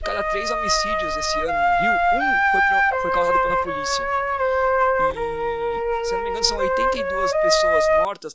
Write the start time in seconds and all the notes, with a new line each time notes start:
0.02 D#5
1.47 F5
2.19 G5
2.91 C5
3.65 C#5
4.39 C5
5.15 A#4
6.58 C5
6.95 C#5
7.32 D#5